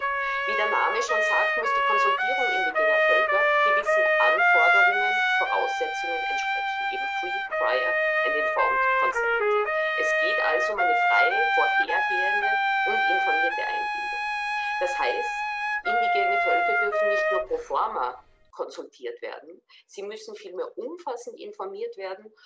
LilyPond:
\new Staff \with { instrumentName = "trumpet" } { \time 4/4 \tempo 4 = 110 cis''2 dis''4 cis''4 | fis''4 dis''4 d''4 dis''4 | f''4 fis''4 g''2~ | g''4.~ g''16 dis''2 c''16~ |
c''8. ais'8 gis'8 dis''2 f''16~ | f''8. g''4 gis''4 g''4~ g''16~ | g''8. gis''2.~ gis''16~ | gis''4 f''2 dis''4 | }